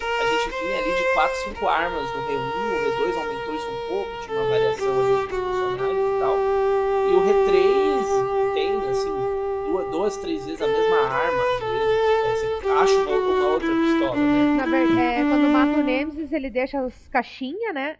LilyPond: \new Staff \with { instrumentName = "violin" } { \time 4/4 \tempo 4 = 119 ais'4 c''2 ais'4~ | ais'1~ | ais'8 a'4 g'4 fis'4 g'8~ | g'1~ |
g'1~ | g'4 a'4 b'4 a'4~ | a'4 g'4 fis'4 e'4 | d'4 e'4 d'2 | }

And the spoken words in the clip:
a gente vinha ali de 4, 5 armas no R1, o R2 aumentou isso um pouco, tinha uma variação ali entre os personagens e tal. E o R3 tem, assim, duas, duas, três vezes a mesma arma, às vezes. É, você acha uma, uma outra pistola, né? Na ver, é, quando mata o Nemesis, ele deixa as caixinhas, né?